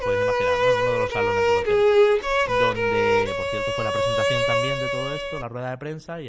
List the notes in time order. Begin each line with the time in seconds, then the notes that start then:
0.00 B4
1.10 A#4
1.65 G#4
2.22 C#5
2.47 B4
2.74 A#4
3.25 C#5